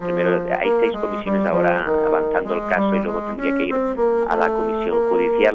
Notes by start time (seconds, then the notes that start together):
0.00 F3
0.62 A#3
0.92 G#3
1.25 G3
1.50 F3
1.85 D#3
2.44 G#3
2.75 G3
3.05 G#3
3.36 C#4
3.69 C4
3.96 A#3
4.30 A3
4.89 A#3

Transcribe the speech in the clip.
Primero, hay seis comisiones ahora avanzando el caso y luego tendría que ir a la comisión judicial.